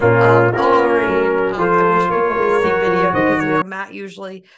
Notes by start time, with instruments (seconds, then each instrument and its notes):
0.00 tuba A#2, trombone A#3, horn C#4, trumpet F4
0.50 tuba A#3, trombone C#4, horn F4, trumpet A#4
1.03 tuba F#3, horn A#4
1.57 tuba F3, trombone F4, horn A4, trumpet C5
2.09 tuba A#3, horn A#4, trumpet C#5
2.36 tuba G#3
2.62 tuba F#3, trombone F#4
2.85 tuba F3
3.12 tuba D#3, horn C5, trumpet D#5
3.38 horn A#4, trumpet C#5